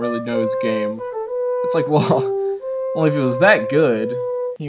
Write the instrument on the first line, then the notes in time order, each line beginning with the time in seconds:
horn
0.00 D5
0.31 C5
0.97 B4
1.13 A4
1.27 B4
1.95 G4
2.59 C5
3.92 B4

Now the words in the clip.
really know his game. It's like, well, well, if he was that good, he